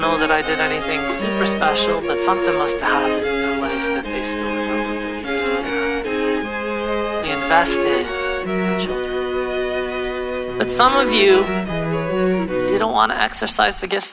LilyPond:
<<
  \new Staff \with { instrumentName = "violin" } { \time 4/4 \tempo 4 = 149 gis''4 fis''4 f''4 dis''4~ | dis''4 cis''2 dis''4 | f''4 g''4 gis''2~ | gis''4 f''4 fis''4 gis''4~ |
gis''4 dis''4 f''4 cis''4 | fis''4 e''4 dis''2~ | dis''2. b'4 | e''4 dis''8 cis''4. b'4 | }
  \new Staff \with { instrumentName = "violin" } { \time 4/4 c''8 cis''8 dis''4. cis''4. | c''4 ais'2 gis'4~ | gis'4 ais'4 c''2~ | c''4 gis'4 ais'4 gis'4 |
c''2 cis''4 gis'4 | cis''4 ais'4 b'2~ | b'2. fis'4 | b'8 ais'8 b'4. ais'8 fis'4 | }
  \new Staff \with { instrumentName = "viola" } { \time 4/4 dis'4 gis'2 ais'4 | gis'4 f'2 dis'4 | cis'2 dis'2~ | dis'4 cis'2 dis'4 |
gis'2. f'4 | fis'1~ | fis'2. dis'4 | e'8 fis'8 gis'4 fis'8. e'16 dis'4 | }
  \new Staff \with { instrumentName = "cello" } { \time 4/4 gis8 ais8 c'4 cis'4 g4 | gis4 ais2 c'4 | cis'4 ais4 gis2~ | gis4 cis'8 c'8 ais4 c'4 |
gis2 cis'4. b8 | ais4 fis4 b2~ | b2 b,4 b8 a8 | gis8 fis8 e4 fis4 b,4 | }
>>